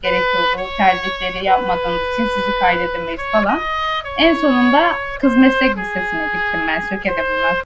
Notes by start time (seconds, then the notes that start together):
0.03 B4
0.57 C#5
1.46 B4
3.17 C#5
3.47 D#5
4.04 C#5
5.21 C5
5.76 G#4
7.06 C5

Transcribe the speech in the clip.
gerekiyordu. Tercihleri yapmadığınız için sizi kaydedemeyiz falan. En sonunda Kız Meslek Lisesi'ne gittim ben. Söke'de bulunan